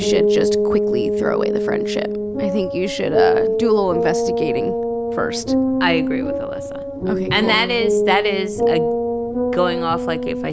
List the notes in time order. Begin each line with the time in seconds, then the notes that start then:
0.00 G#3
2.34 C#4
3.11 A3
3.90 A#3
5.47 C4
6.22 C#4
7.01 F#3
7.78 G#3
8.57 A#3
9.33 B3